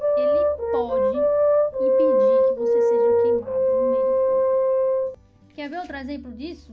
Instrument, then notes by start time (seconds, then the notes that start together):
horn
0.00 D5
0.58 A#4
0.88 C5
1.14 D5
1.72 C5
2.56 A#4
3.45 C5